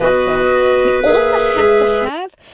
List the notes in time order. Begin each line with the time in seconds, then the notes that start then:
0.00 B3 F#4 B4 D#5
1.03 A#3 G#4 E5
1.56 G#3